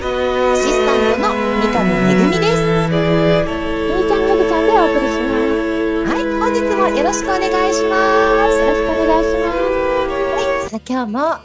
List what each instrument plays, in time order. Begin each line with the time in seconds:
0.00 cello B3, viola F#4, violin B4 D#5
0.62 cello A3
1.16 cello G#3, viola B3, violin E5
1.76 cello F#3
2.30 cello E3, viola E4, violin A4
2.90 violin G#4 D5
3.45 cello A3, violin A4 C#5
6.06 cello G#3, violin B4
7.21 cello A3, violin A4 C#5
9.50 cello A#3, violin G4 B4
10.08 violin C#5